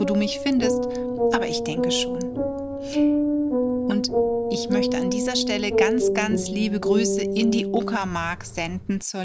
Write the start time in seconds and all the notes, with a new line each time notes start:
0.00 C#4
0.60 B3
1.17 A#3
1.76 B3
2.36 C#4
2.93 D4
3.50 B3
4.11 A#3
4.69 B3
5.70 A3
5.98 G3
6.30 F#3
6.82 G3